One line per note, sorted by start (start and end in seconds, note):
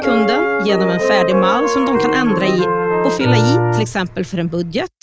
0.00 0.96 C#4
0.00 0.67 C#4
0.00 0.65 G#4
0.00 0.66 F5
0.67 0.97 G3
0.67 0.97 A#4
0.67 1.30 D#5
0.97 1.29 A3
0.97 1.28 C4
0.97 1.58 C5
1.28 1.94 A#3
1.28 1.60 C#4
1.28 1.94 C#5
1.58 1.94 F4
1.58 2.22 A#4
1.94 2.56 D#3
1.94 2.26 F#4
1.94 2.23 C5
2.23 2.57 C4
2.23 2.41 A4
2.23 2.39 C#5
2.42 2.59 G4
2.42 2.58 D#5
2.56 3.20 F3
2.56 2.89 F4
2.56 3.23 A4
2.56 3.19 C5
2.89 3.21 D#4
3.19 3.87 A#2
3.19 3.87 D4
3.19 3.87 F4
3.19 3.83 A#4